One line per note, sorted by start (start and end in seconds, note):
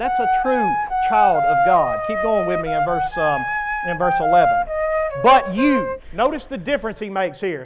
0.00 0.43 F#5
0.43 0.87 G#5
0.88 1.33 F#5
1.33 1.75 F5
1.75 2.64 D#5
2.65 2.86 F5
2.86 3.09 F#5
3.11 4.00 G#5
4.00 4.21 G5
4.21 4.66 F5
4.66 5.10 D#5
5.10 5.54 C#5
5.56 6.00 C5